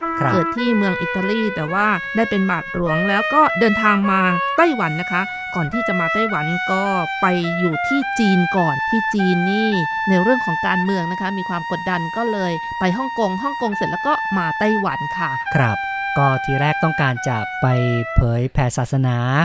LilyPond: \new Staff \with { instrumentName = "trumpet" } { \time 4/4 \tempo 4 = 105 e'4 b'2 cis''4~ | cis''4 dis''4 e''4 cis''4 | fis''2 e''4 fis''4 | g''4 e''8 f''8 g''4 a''4 |
g''4 a''2 ais''4~ | ais''1 | a''2 ais''4 g''4~ | g''2 fis''4 e''4 | }